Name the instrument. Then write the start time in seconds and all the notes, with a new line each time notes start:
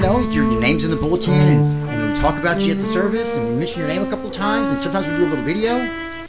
double bass
0.00 A3
1.26 D3
1.87 D4
2.51 G3
2.82 A3
3.13 A#3
3.73 C4
4.39 C#4
4.98 D4
5.65 E4